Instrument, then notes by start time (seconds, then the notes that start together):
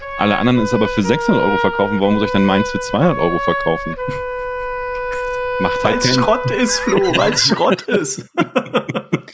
oboe
0.00 C#5
0.53 B4
1.03 A#4
2.03 B4
2.99 C#5
3.97 B4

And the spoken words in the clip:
alle anderen ist aber für 600 Euro verkaufen, warum muss ich dann meins für 200 Euro verkaufen? Macht halt Weil Schrott ist, Flo, weil Schrott ist.